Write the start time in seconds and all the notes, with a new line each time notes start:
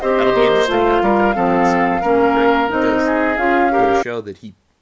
0.00 C4 G4 C5 D#5
0.34 A#3
0.66 A3 F4 F5
1.01 G3 A#4
1.34 F3 C4 A4
2.01 A#3 C#4 A#4
2.68 C4 D#4 D#5
3.05 G#4
3.37 C#4 F4 F5
3.70 G4 A#4